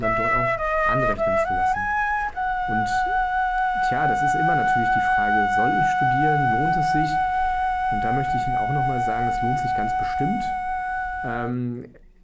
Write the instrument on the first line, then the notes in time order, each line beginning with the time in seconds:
flute
0.01 E5
0.57 D#5
1.17 E5
1.44 F#5
1.73 G#5
2.34 F#5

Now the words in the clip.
dann dort auch anrechnen zu lassen. Und tja, das ist immer natürlich die Frage, soll ich studieren, lohnt es sich? Und da möchte ich Ihnen auch nochmal sagen, es lohnt sich ganz bestimmt. Ähm,